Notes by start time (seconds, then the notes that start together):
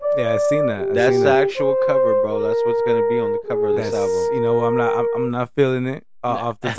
0.00 D5
0.77 G4
1.55 C5
2.30 A#4
3.44 G#4
3.81 A#4